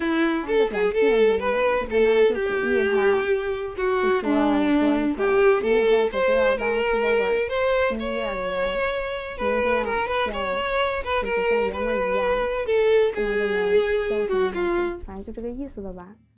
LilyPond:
\new Staff \with { instrumentName = "violin" } { \time 4/4 \tempo 4 = 128 e'4 a'8 gis'8 a'4 b'4 | a'4 g'2. | fis'4 d'2 g'4 | a'4 c''4 ais'2 |
c''4 cis''2. | b'4 ais'8 b'8 cis''4. b'8 | ais'4 b'2 a'4 | gis'2~ gis'8 fis'8 f'4 | }